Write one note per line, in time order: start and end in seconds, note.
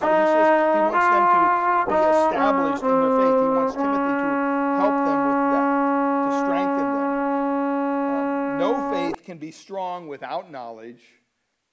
0.02 0.92 D#4
0.92 1.86 F4
1.89 2.34 D#4
2.34 2.80 C#4
2.80 3.74 C4
3.74 9.13 C#4